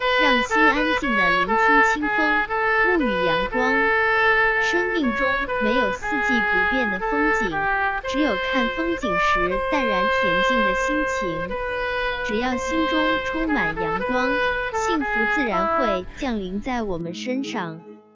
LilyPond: \new Staff \with { instrumentName = "oboe" } { \time 4/4 \tempo 4 = 120 b'4 a'8 b'8 cis''4 a'4 | gis'4 a'4 b'4 a'4~ | a'2 cis''4 b'4 | gis'2 a'4 g'4 |
c''2 d''4 c''4~ | c''2. b'4~ | b'4 c''2 gis'8 a'8 | b'4. a'8 gis'4 e'4 | }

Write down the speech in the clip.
让心安静的聆听清风、沐浴阳光。生命中没有四季不变的风景，只有看风景时淡然恬静的心情。只要心中充满阳光，幸福自然会降临在我们身上。